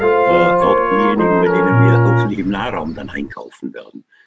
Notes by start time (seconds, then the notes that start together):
0.00 A3 F4 C5 F5
0.30 F3
0.60 A#3 C#5
0.88 A#4
1.15 F3 D#4 A4 C5
1.45 C#4 A#4
1.70 A#2 F4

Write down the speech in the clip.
Äh, auch diejenigen, bei denen wir hoffentlich im Nahraum dann einkaufen werden.